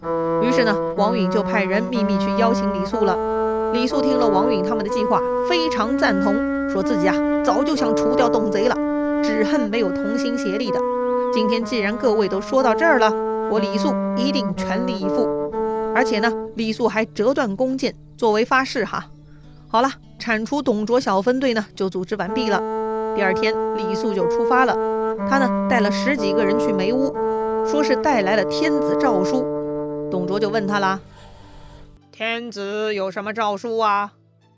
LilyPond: \new Staff \with { instrumentName = "bassoon" } { \time 4/4 \tempo 4 = 62 e4 fis4 g4 a4 | d4 b4 cis'4 d'4 | d4 d'4 cis'4 b4 | gis4 a4 g4 fis8 d8 |
a4 d2.~ | d2. a4~ | a4 ais8 a8 g4 d4 | a4 d2. | }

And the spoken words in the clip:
于是呢，王允就派人秘密去邀请李肃了。李肃听了王允他们的计划，非常赞同，说自己啊早就想除掉董贼了。只恨没有同心协力的。今天既然各位都说到这儿了，我李肃一定全力以赴。而且呢，李肃还折断弓箭作为发誓哈。好了，铲除董卓小分队呢就组织完毕了。第二天，李肃就出发了。他呢带了十几个人去梅屋，说是带来了天子诏书。董卓就问他了：“天子有什么诏书啊？”